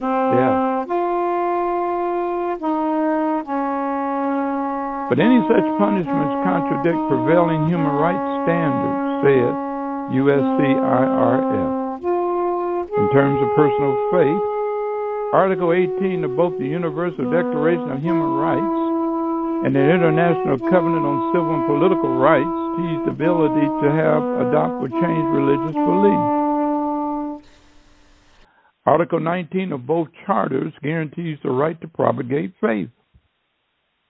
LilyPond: \new Staff \with { instrumentName = "saxophone" } { \time 4/4 \tempo 4 = 70 c'4 f'2 dis'4 | cis'2 dis'4 cis'4 | dis'4 cis'2. | c'2 f'4 gis'4~ |
gis'2 fis'2 | b4 e'2 fis'4 | e'2. dis'4 | b4 e'4 d'2 | }